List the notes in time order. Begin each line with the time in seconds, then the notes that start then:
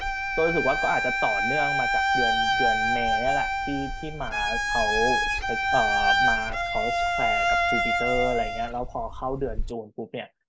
0.00 G5
4.31 G#5
5.41 G5
6.53 F5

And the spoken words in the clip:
ตัวรู้สึกว่าก็อาจจะต่อเนื่องมาจากเดือนเดือน May นี่แหละ ที่ที่ Mars เขาเช็คเอ่อ Mars เขา square กับจูปิเตอร์อะไรเงี้ยแล้วพอเข้าเดือน June ปุ๊บเนี่ย